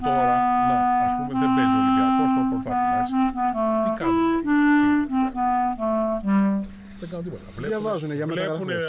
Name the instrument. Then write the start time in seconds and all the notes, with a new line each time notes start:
clarinet
0.00 B3
1.30 C4
2.65 B3
3.08 C4
3.33 B3
3.52 A3
4.00 E4
4.42 D4
5.07 C4
5.32 B3
5.76 A3
6.20 G3